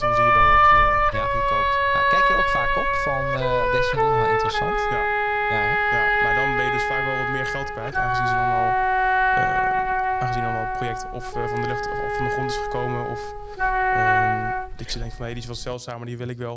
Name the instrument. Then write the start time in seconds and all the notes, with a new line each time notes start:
oboe
0.00 D5
1.12 C#5
3.40 B4
3.96 A4
4.52 G#4
7.92 F#4
11.32 G#4
13.56 F#4